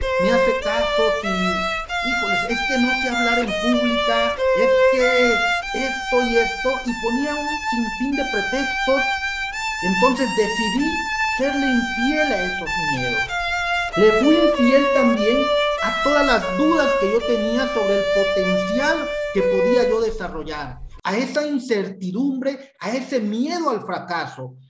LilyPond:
\new Staff \with { instrumentName = "violin" } { \time 4/4 \tempo 4 = 96 c''4 d''4 e''4 f''4 | g''4 f''8 dis''8 d''4 c''4 | f''4 g''2 a''4~ | a''4 g''2~ g''16 a''8.~ |
a''16 ais''4 a''4 g''4.~ g''16~ | g''16 a''8 g''8 f''4 e''8 d''8 cis''8.~ | cis''16 d''4 e''4 cis''4~ cis''16 d''8~ | d''2. b'4 | }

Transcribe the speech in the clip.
me hace caso, si, híjoles, es que no sé hablar en pública, es que esto y esto, y ponía un sinfín de pretextos. Entonces decidí serle infiel a esos miedos. Le fui infiel también a todas las dudas que yo tenía sobre el potencial que podía yo desarrollar, a esa incertidumbre, a ese miedo al fracaso.